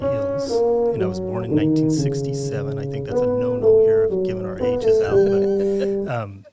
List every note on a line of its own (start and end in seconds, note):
0.00 0.49 C#4
0.49 0.98 A#3
0.98 1.47 F#3
1.50 1.97 D#3
1.97 3.08 C#3
3.11 3.60 B3
3.61 4.09 A3
4.09 4.59 F#3
4.60 4.82 B3
4.82 5.06 A3
5.10 6.08 G3